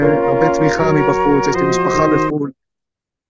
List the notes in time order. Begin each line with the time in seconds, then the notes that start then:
0.00 A#3 C#4 F4 A#4
0.76 F#3 F#4 A#4 C#5
1.53 F3 C5 D#5
1.94 D#3